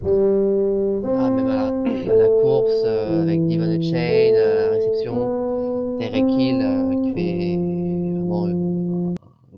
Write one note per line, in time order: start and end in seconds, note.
0.03 1.03 G3
1.03 2.04 C4
2.06 3.05 A3
3.05 4.06 E3
4.06 5.08 A3
5.10 6.12 B3
6.12 7.14 C4
7.15 9.17 F3